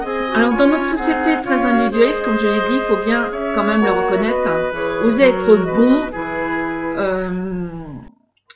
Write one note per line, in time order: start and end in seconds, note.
0.00 0.50 C4
0.00 0.26 G#4
0.00 0.47 D#5
0.06 0.96 G#5
0.28 0.51 F#4
0.50 0.98 C#4
0.50 0.98 F4
0.50 0.95 C#5
0.95 1.43 C4
0.95 1.43 D#4
0.95 1.42 G#4
0.95 1.43 F#5
1.43 1.90 C#4
1.43 1.66 F4
1.43 1.91 C#5
1.43 1.92 F5
1.68 1.91 F#4
1.91 3.31 G#3
1.91 3.78 G#4
1.91 3.31 C5
1.91 3.32 D#5
3.31 3.78 C#4
3.31 4.25 C#5
3.31 3.78 E5
3.79 4.25 A#3
3.79 4.72 F#4
3.79 4.12 F#5
4.12 4.24 E5
4.25 4.71 B3
4.25 5.21 B4
4.25 4.72 D#5
4.71 5.18 E3
4.71 5.17 G#4
4.71 5.63 C#5
5.17 5.66 F#3
5.17 6.11 F#4
5.17 5.66 A#4
5.63 6.14 B2
5.63 6.11 B4
5.63 6.10 D#5
6.11 7.08 E3
6.11 7.07 E4
6.11 7.05 G#4
6.11 7.07 B4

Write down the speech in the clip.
Alors dans notre société très individualiste, comme je l'ai dit, il faut bien quand même le reconnaître. Oser être bon euh,